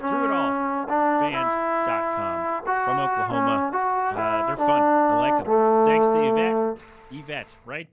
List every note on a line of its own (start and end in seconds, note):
0.00 0.87 C#4
0.88 1.32 D4
1.32 2.63 E4
2.66 3.30 F#4
3.30 3.72 C#4
3.72 4.16 F#4
4.17 4.58 E4
4.58 5.44 D4
5.46 6.76 A3